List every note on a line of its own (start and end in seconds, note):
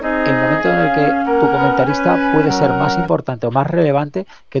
0.00 0.61 C4
0.00 0.61 D#4
0.00 1.24 G#4
0.00 0.63 D#5
0.61 1.22 C#4
0.61 3.07 C#4
0.61 1.24 F5
1.24 1.55 A#3
1.24 1.87 A#4
1.24 1.84 F#5
1.55 1.85 B3
1.84 2.46 C#4
1.84 2.48 B4
1.84 2.45 G#5
2.45 3.08 F#3
2.45 3.08 A#4
2.45 3.06 F#5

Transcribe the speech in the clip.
el momento en el que tu comentarista puede ser más importante o más relevante que